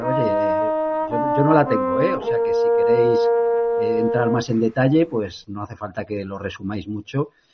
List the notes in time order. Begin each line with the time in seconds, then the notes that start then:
0.00 D#4
1.10 D4
1.64 C4
2.23 A#3